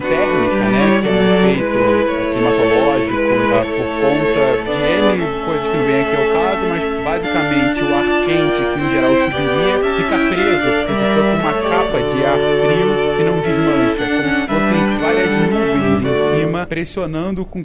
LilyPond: <<
  \new Staff \with { instrumentName = "violin" } { \time 4/4 \tempo 4 = 116 b'4. cis''8 d''4 b'4 | cis''2 b'4 cis''4~ | cis''4 d''4 e''2~ | e''2 f''4 a''4 |
g''2. a''8 g''8 | f''4 e''4. d''4.~ | d''2 e''4 fis''4 | e''8 fis''16 g''16 fis''4 e''4 d''4 | }
  \new Staff \with { instrumentName = "violin" } { \time 4/4 fis'4 g'4 a'4 b'4~ | b'8 a'4. b'4 a'4~ | a'4. gis'8 a'2~ | a'2. d''4~ |
d''4 c''4 d''4 e''4~ | e''8 d''4. cis''4 a'4~ | a'1 | b'4 a'4. g'8 fis'4 | }
  \new Staff \with { instrumentName = "viola" } { \time 4/4 d'4. e'8 fis'4 e'4~ | e'1~ | e'4 d'4 cis'2~ | cis'2 d'4 f'4~ |
f'4 e'4 g'4. e'8 | f'8 a'8 ais'4 a'8 g'8 fis'4~ | fis'2 e'4 d'8 cis'8 | d'2 cis'4 a4 | }
  \new Staff \with { instrumentName = "cello" } { \time 4/4 b8 a8 g4 fis4 gis4 | a2 gis4 a4~ | a4 b4 a2~ | a2 d'2 |
ais4 c'4 b4 cis'4 | d'4 g4 a4 d4~ | d2 cis'4 d'4 | g4 a8 g8 a8 g,8 d4 | }
>>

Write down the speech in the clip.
térmica, né, que é um efeito uh, climatológico uh, por conta de N coisas que não vem aqui ao caso, mas basicamente o ar quente, que em geral subiria, fica preso, porque você fica com uma capa de ar frio que não desmancha, como se fossem várias nuvens em cima, pressionando com